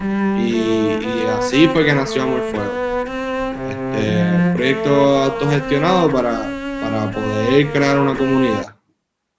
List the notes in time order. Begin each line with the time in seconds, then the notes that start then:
0.00 G3
0.52 A3
1.02 B3
1.52 C4
1.78 B3
2.03 A3
2.56 B3
3.06 C4
3.55 C3
4.06 F3
4.58 A3
5.08 A#3
5.58 C4
6.11 C#4
7.13 C4
7.62 A#3
8.18 C4